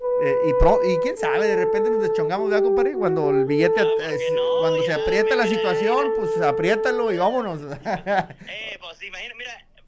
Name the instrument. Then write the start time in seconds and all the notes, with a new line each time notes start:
horn
0.00 B4
1.16 A4
2.34 G4
2.93 F#4
3.21 G4
3.46 A4
4.09 B4
4.93 A4